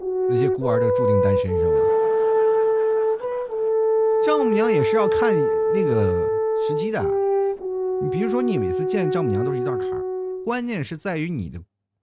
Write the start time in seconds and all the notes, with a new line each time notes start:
0.00 F#4
0.61 B4
1.47 A4
3.20 B4
3.48 A4
6.98 G4
7.60 F#4